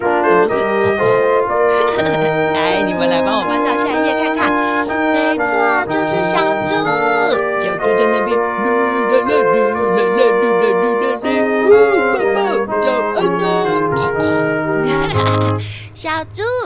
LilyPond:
<<
  \new Staff \with { instrumentName = "trumpet" } { \time 4/4 \tempo 4 = 123 ais'8 c''8 dis''2 d''4 | g''2 gis''2 | g''4 gis''4 g''4 f''4 | g''2 f''4 d''4 |
dis''4 d''2 c''4 | d''2. dis''4 | f''4 dis''8 cis''8 c''4 cis''4 | c''8 ais'2~ ais'8 gis'4 | }
  \new Staff \with { instrumentName = "horn" } { \time 4/4 f'4 ais'4 c''4 ais'4~ | ais'2 c''4 ais'4~ | ais'1~ | ais'1 |
c''4 ais'2 c''4 | ais'2. gis'4~ | gis'4 ais'4 gis'2~ | gis'2 g'4 dis'4 | }
  \new Staff \with { instrumentName = "trombone" } { \time 4/4 d'4 g'4 f'2 | dis'2. f'4 | dis'4 f'4 dis'4 d'4 | dis'2 d'4 g'4 |
f'1~ | f'2. dis'4 | cis'8 c'8 ais4 dis'4 cis'8 dis'8 | f'4 dis'4. cis'8 c'4 | }
  \new Staff \with { instrumentName = "tuba" } { \time 4/4 ais8 a8 g4 a4 ais4 | dis4 dis'8 d'8 c'4 d'4 | dis'4 d'4 dis'4 ais4 | dis8 f8 g8 dis8 ais2 |
a4 ais2 a4 | ais2. c'4 | cis'4 g4 gis4 f4 | dis8 cis8 dis2 gis,4 | }
>>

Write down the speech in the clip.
怎么是？来，你们来帮我翻到下一页看看。没错，就是小猪。小猪在那边，噜啦啦噜啦啦噜啦噜啦哩。哦，宝宝，早安呐！小猪，